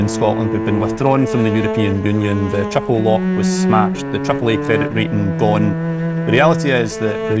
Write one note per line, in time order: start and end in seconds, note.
0.00 0.98 A2
0.98 1.95 A3
1.95 2.93 G#3
2.97 3.93 F#3
3.93 4.42 C#3
4.42 4.91 D3
4.92 6.89 E3
6.89 7.37 A3